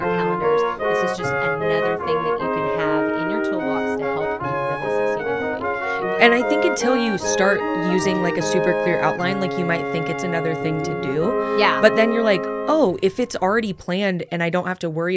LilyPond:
<<
  \new Staff \with { instrumentName = "trumpet" } { \time 4/4 \tempo 4 = 150 c''4 cis''4 dis''4 f''4 | dis''4 cis''4 c''4 ais'4~ | ais'4 fis''4 f''8 fis''8 gis''4~ | gis''4 fis''4 f''4 dis''4 |
f''4 g''4 gis''4 ais''4~ | ais''4 gis''2 f''4~ | f''1 | dis''1 | }
  \new Staff \with { instrumentName = "horn" } { \time 4/4 a'4 ais'4 c''4 cis''4 | c''4 ais'4 gis'2 | g'4 gis'2 cis''4 | c''4 ais'4 gis'8 ais'4. |
c''4 ais'4 c''4 cis''8 dis''16 f''16 | dis''8 ais'8 c''2 gis'4~ | gis'1~ | gis'1 | }
  \new Staff \with { instrumentName = "trombone" } { \time 4/4 f'2 fis'4 gis'4~ | gis'8 fis'8 f'4 dis'2~ | dis'2 cis'8 dis'8 f'4 | dis'4 cis'8 dis'8 f'8 fis'4 f'8 |
dis'4 cis'4 dis'8 gis'4. | g'4 dis'2 cis'4~ | cis'1 | c'1 | }
  \new Staff \with { instrumentName = "tuba" } { \time 4/4 f4 ais4 gis8 fis8 cis4 | gis4 ais4 c'8 cis'8 dis'4~ | dis'4 c'4 cis'4 cis4 | gis4 ais8 c'8 cis'4 fis4 |
gis4 ais4 gis4 dis'4 | dis4 gis2 cis4~ | cis2~ cis8 dis8 f8 fis8 | gis1 | }
>>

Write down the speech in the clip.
our calendars. This is just another thing that you can have in your toolbox to help you really succeed in your week. And I think until you start using like a super clear outline, like you might think it's another thing to do. Yeah. But then you're like, oh, if it's already planned and I don't have to worry